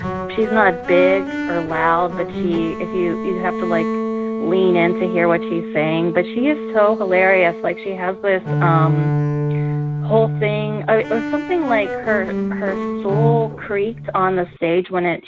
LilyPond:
\new Staff \with { instrumentName = "double bass" } { \time 4/4 \tempo 4 = 142 fis4 b4 cis'4 d'4 | b4 fis8 g8 a2~ | a1~ | a1~ |
a1 | d1~ | d2 d'4. cis'8 | b8 a8 g4 a4 d4 | }